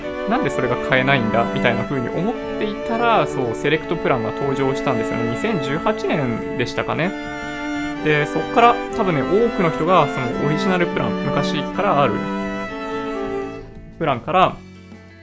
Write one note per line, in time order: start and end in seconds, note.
0.00 0.49 B3
0.00 1.88 D4
0.00 0.95 F#4
0.00 0.95 D5
0.49 0.94 A3
0.94 1.88 G3
0.94 1.88 B4
0.94 2.34 E5
1.88 2.81 A3
1.88 2.82 C#4
1.88 7.97 A4
2.34 3.74 D5
2.83 3.75 D3
2.83 3.78 F#4
3.74 7.02 A3
3.74 7.04 C#4
3.74 7.02 E5
7.02 7.96 D4
7.02 8.90 D4
7.02 7.95 F5
7.95 8.90 B3
7.95 9.86 G4
7.95 8.89 G5
8.90 9.37 C4
8.90 10.78 C4
8.90 9.86 E5
9.38 9.83 B3
9.83 10.29 A3
9.83 11.73 A4
9.83 10.32 F5
10.32 10.78 G3
10.32 10.79 E5
10.78 11.71 F#3
10.78 12.66 D4
10.78 11.72 D5
11.73 12.66 G3
11.73 12.67 B4
11.73 13.61 E5
12.66 13.60 A3
12.66 13.61 C#4
12.66 13.13 A4
13.13 13.60 G4